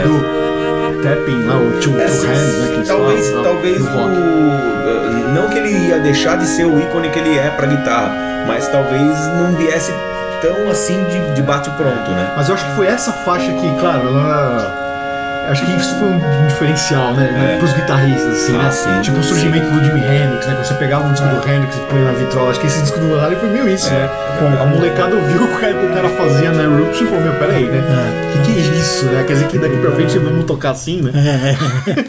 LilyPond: <<
  \new Staff \with { instrumentName = "clarinet" } { \time 4/4 \tempo 4 = 63 dis''4 ais'4 dis''4 c''4 | f''4. fis''8 gis''8 fis''16 gis''16 fis''4~ | fis''4 f''4 dis''2 | f''2 dis''4 f''4~ |
f''4 fis''4 gis''4 fis''8 f''8 | fis''2 f''8 dis''4.~ | dis''4 e''4 fis''4 dis''4 | e''4 dis''8 cis''4. b'4 | }
  \new Staff \with { instrumentName = "clarinet" } { \time 4/4 g'4. gis'8 ais'4 gis'4~ | gis'2. cis''4 | dis''4. cis''4. c''4 | cis''2 dis''4 cis''4~ |
cis''2 c''4 ais'4 | gis'8 ais'8 c''4 cis''2 | c''4 cis''2 b'4~ | b'8 ais'8 b'4. ais'8 fis'4 | }
  \new Staff \with { instrumentName = "cello" } { \time 4/4 ais4 dis'2. | cis'2 dis'4 ais'4 | gis'2 ais'4 gis'4~ | gis'1~ |
gis'4 ais'4 dis'8 f'8 fis'8 f'8 | dis'4 gis'2 ais'4 | gis'2 fis'2 | e'8 fis'8 gis'4 fis'8. e'16 dis'4 | }
  \new Staff \with { instrumentName = "tuba" } { \time 4/4 dis4. f8 g4 gis4 | cis4 cis'4 c'4 ais4 | c'4 cis'4 fis4 gis4 | cis'2 c'4 cis'4~ |
cis'8 c'8 ais4 c'8 cis'8 dis'8 cis'8 | c'8 ais8 gis4 cis'4 g4 | gis4 cis'4 ais4 b8 ais8 | gis8 fis8 e4 fis4 b,4 | }
>>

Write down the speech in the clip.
e do tapping lá, o two, É, two hands, né? Que eles talvez falam, tal, talvez no rock. o uh, não que ele ia deixar de ser o ícone que ele é pra guitarra, mas talvez não viesse tão assim de, É, de bate pronto, né? Mas eu acho que foi essa faixa que, claro, ela. Acho que isso foi um diferencial, né? né, Pros guitarristas, assim, Ah, né? sim, tipo o surgimento do Jimi Hendrix, né? Quando você pegava um disco do Hendrix e punha na vitrola. Acho que esse disco do Van Halen foi meio isso, né? é a molecada ouviu o que o cara, o cara fazia na Eruption e falou: Meu, peraí, né? É. Que que é isso, né? Quer dizer que daqui pra frente vamos tocar assim, né?